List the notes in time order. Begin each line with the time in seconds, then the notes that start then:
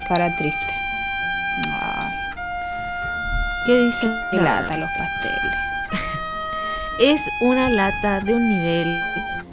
0.00 G5
2.35 F5
4.72 G5
5.89 D#5
7.06 G#5
8.25 G5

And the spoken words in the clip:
Cara triste. Ay, ¿Qué dice? qué lata los pasteles. Es una lata de un nivel.